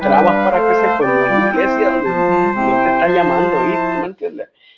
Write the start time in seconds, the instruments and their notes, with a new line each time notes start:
0.00 bassoon G3, horn D4, trumpet B4, flute G5
0.27 flute F5
0.51 bassoon A3, horn A4, trumpet C5
1.01 bassoon B3, horn G4, trumpet D5, flute G5
1.27 bassoon G3, horn F4
1.52 bassoon C4, horn E4, trumpet C5
2.03 bassoon F3, horn F4, flute A5
2.53 bassoon C3, horn E4, flute G5
3.05 bassoon F3, horn F4, flute A5
3.55 horn E4